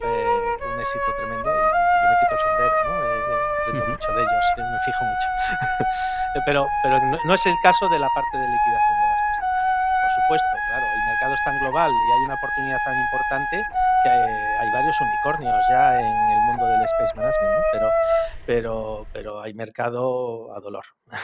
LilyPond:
\new Staff \with { instrumentName = "flute" } { \time 4/4 \tempo 4 = 105 ais'4 cis''4. dis''8 f''4 | dis''4 d''2 dis''8 f''8 | fis''2.~ fis''8 gis''8~ | gis''8 ais''2 gis''4.~ |
gis''8 fis''2 gis''4.~ | gis''8 ais''4 gis''2~ gis''8 | fis''4 gis''2 fis''4 | gis''4 fis''8 e''8 dis''4 e''4 | }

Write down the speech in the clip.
eh, un éxito tremendo. Y yo me quito el sombrero, ¿no? Eh, eh, aprendo mucho de ellos, me fijo mucho. pero, pero no es el caso de la parte de liquidación de gastos de viaje. Por supuesto, claro, el mercado es tan global y hay una oportunidad tan importante que hay varios unicornios ya en el mundo del space management, ¿no? Pero, pero, pero hay mercado a dolor.